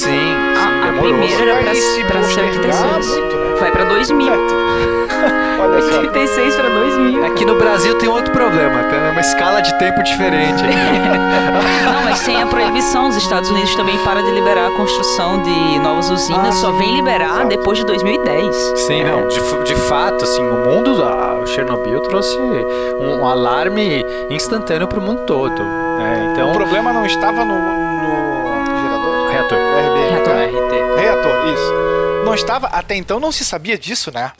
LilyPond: <<
  \new Staff \with { instrumentName = "flute" } { \time 4/4 \tempo 4 = 59 cis''2. dis''4 | cis''4 dis''2 cis''4 | dis''4 f''4 fis''2 | gis''4 ais''2 gis''4 |
ais''4 dis''2.~ | dis''1~ | dis''4 gis''2.~ | gis''4 fis''8 e''8 dis''4 cis''4 | }
  \new Staff \with { instrumentName = "oboe" } { \time 4/4 gis'4 ais'2~ ais'8 a'8 | ais'4 gis'8 ais'8 c''4 ais'4 | gis'2 ais'2 | cis''1~ |
cis''4 b'2.~ | b'1~ | b'1 | cis''2 b'2 | }
  \new Staff \with { instrumentName = "clarinet" } { \time 4/4 f'2 fis'2 | f'4 dis'4 gis'8 fis'8 f'4 | dis'4 cis'2. | f'4 fis'2 f'4 |
fis'1~ | fis'1~ | fis'4 e'2.~ | e'4 fis'2 gis'4 | }
  \new Staff \with { instrumentName = "bassoon" } { \time 4/4 cis'4 ais4 fis8 f8 dis4 | ais4 c'8 ais8 gis4 ais4 | c'4 cis'4 fis2 | cis4 fis8 gis8 ais8 b8 cis'4 |
fis4 b2.~ | b1 | b,4 e2 e'8 dis'8 | cis'8 b8 ais4 b4 e4 | }
>>